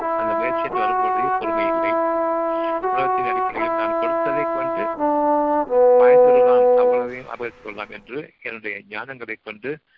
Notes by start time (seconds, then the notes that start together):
0.00 E4
0.72 F#4
1.42 E4
2.82 F#4
3.57 E4
4.97 D4
5.67 B3